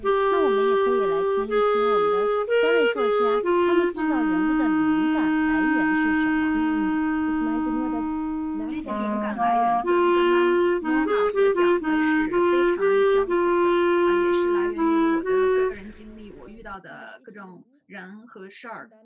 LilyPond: \new Staff \with { instrumentName = "clarinet" } { \time 4/4 \tempo 4 = 122 g'2. gis'4~ | gis'4 ais'4 gis'4 f'4 | dis'1~ | dis'1~ |
dis'2 gis4 ais4 | f'2 dis'8 gis'8 g'8 f'8 | dis'4 f'4 g'4 f'4~ | f'2 e'4 fis'4 | }